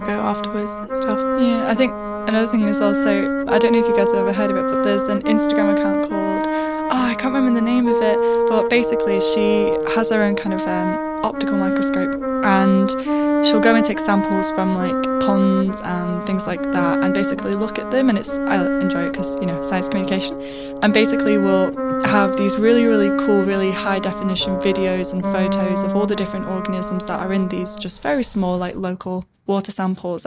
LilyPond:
\new Staff \with { instrumentName = "bassoon" } { \time 4/4 \tempo 4 = 69 gis4 c'4 gis4 cis'4 | ais4 c'4 d'4 dis'4 | gis4 ais4 dis2 | dis'4 cis'4 c'4 d'4 |
dis'4 c'4 gis4 cis'4 | gis4 cis'4 cis2 | cis'4 c'4 cis'4 gis4 | cis4 g4 gis2 | }